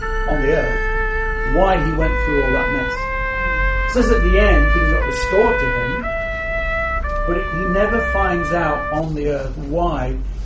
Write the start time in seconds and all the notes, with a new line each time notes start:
0.00 A4
2.00 B4
2.95 C5
4.02 D5
5.00 B4
6.02 E5
7.03 D5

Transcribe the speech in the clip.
on the earth why he went through all that mess. It says at the end, things got restored to him, but he never finds out on the earth why